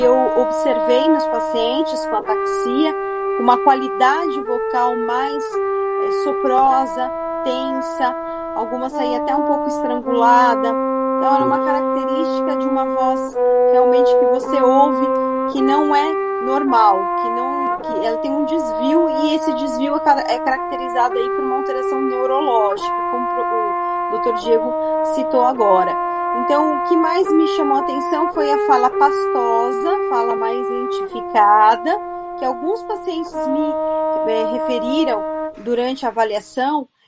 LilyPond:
\new Staff \with { instrumentName = "trombone" } { \time 4/4 \tempo 4 = 54 dis'2 g'2 | a'4 g'4 e'2 | d'4 c'2. | b4 c'4 g'4 f'4 |
dis'2~ dis'8 f'8 g'4~ | g'8 f'4. dis'4 f'4~ | f'8 g'8 f'8 gis'8 g'2 | f'2 dis'2 | }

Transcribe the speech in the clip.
eu observei nos pacientes com ataxia, com uma qualidade vocal mais é, soprosa, tensa, alguma saía até um pouco estrangulada. Então, era uma característica de uma voz realmente que você ouve que não é normal, que não, que ela tem um desvio e esse desvio é, é caracterizado aí por uma alteração neurológica, como o Dr. Diego citou agora. Então, o que mais me chamou a atenção foi a fala pastosa, fala mais lentificada, que alguns pacientes me é, referiram durante a avaliação